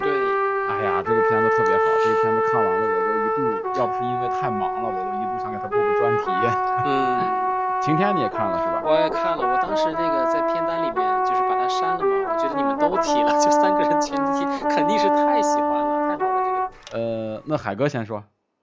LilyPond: \new Staff \with { instrumentName = "trombone" } { \time 4/4 \tempo 4 = 115 g'2 a'2~ | a'2. fis'4~ | fis'2. gis'4 | fis'1 |
e'4 dis'8 e'8 fis'8 dis'8 e'4~ | e'4 fis'2 g'8 e'8 | cis'8 d'16 e'16 d'2 cis'4 | d'2. fis'4 | }